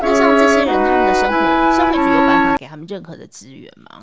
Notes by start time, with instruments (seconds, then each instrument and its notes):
0.00 bassoon C#4, clarinet G#4, oboe C#5, flute E5
0.64 bassoon D#4, clarinet F#4, oboe B4, flute F#5
1.28 clarinet E4, bassoon E4, flute G#5
1.92 bassoon C#4, oboe C#5, flute A5